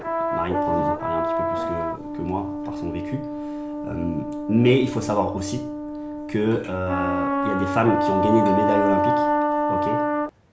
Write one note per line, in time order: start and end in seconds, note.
0.00 0.49 E4
0.52 0.98 D4
0.98 1.96 E4
1.96 6.86 D4
6.86 7.84 C#4
7.86 10.29 D4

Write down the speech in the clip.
Marine pourrait nous en parler un petit peu plus que, que, moi par son vécu. Euh, mais il faut savoir aussi qu'il y a des femmes qui ont gagné des médailles olympiques ok,